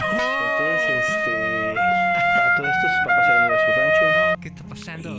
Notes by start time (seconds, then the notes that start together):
0.00 D#5
1.75 F5
2.62 F#5
3.08 F5
3.49 D#5